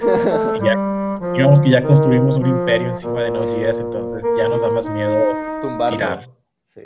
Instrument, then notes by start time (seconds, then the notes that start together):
bassoon
0.00 A#3
0.28 A3
0.58 G3
1.19 F3
1.81 D#3
2.39 F3
3.01 A#2
4.21 A#3
4.82 D#4